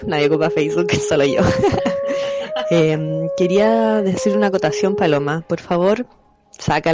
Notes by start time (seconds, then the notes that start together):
0.00 G#4
1.24 C5
1.65 C#5
2.46 D#5
2.90 C#5
4.13 C5
4.52 G#4